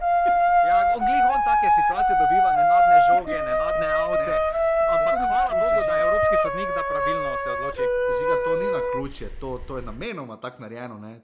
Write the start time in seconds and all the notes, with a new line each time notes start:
0.00 F5
0.99 F#5
1.29 G#5
1.95 F#5
2.55 F5
3.25 D#5
4.52 E5
5.15 F#5
5.49 E5
5.80 D#5
6.44 C#5
7.76 B4